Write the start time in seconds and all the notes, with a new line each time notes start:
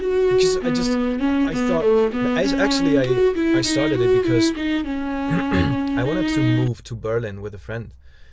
0.00 F#4
0.61 B3
1.19 C#4
1.53 B3
1.80 A3
2.12 B3
2.42 C#4
3.04 F#4
3.35 E4
3.64 D#4
3.94 F#4
4.24 E4
4.55 D#4
4.84 C#4
6.05 D#4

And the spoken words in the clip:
because I just I thought but actually I I started it because I wanted to move to Berlin with a friend,